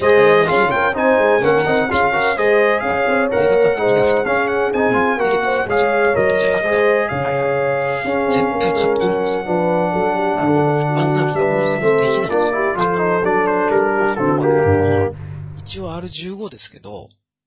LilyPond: <<
  \new Staff \with { instrumentName = "trumpet" } { \time 4/4 \tempo 4 = 127 dis''4 f''8 g''8 gis''4 fis''4 | f''4 dis''4 f''4 fis''4~ | fis''4 f''8 fis''8 gis''4 fis''4 | f''4 dis''2 f''4~ |
f''2. fis''4~ | fis''1 | e''2 d''4 c''4 | d''8 c''8 ais'4 a'8 g'4. | }
  \new Staff \with { instrumentName = "horn" } { \time 4/4 c''4 gis'8 ais'8 c''4 ais'4 | gis'8 ais'8 c''4 cis''2 | c''4 gis'2 ais'8 c''8 | cis''2 c''4 cis''4~ |
cis''4 gis'4 ais'2 | b'4 a'8 g'8 a'4 fis'4 | b'4 a'8 g'8 f'8 g'8 a'4~ | a'4. g'8 fis'4 d'4 | }
  \new Staff \with { instrumentName = "trombone" } { \time 4/4 gis'4 f'4 dis'4 cis'8 dis'8 | f'8 fis'8 gis'2 ais'4 | dis'4 cis'4 dis'8 f'8 fis'4 | gis'4 ais'4 gis'2~ |
gis'4 cis'2. | d'1~ | d'4 c'4 d'8 e'8 f'8 dis'8 | d'2 c'8 ais4. | }
  \new Staff \with { instrumentName = "tuba" } { \time 4/4 gis4 cis'4 c'8 gis8 ais8 c'8 | cis'4 gis4 cis'8 c'8 ais4 | gis4 cis'4 c'4 ais4 | gis4 fis4 gis4 cis4~ |
cis4 cis'8 c'8 ais8 gis8 fis4 | f4 fis4 d2 | g4 a4 ais4 f4 | fis4 g4 d4 g,4 | }
>>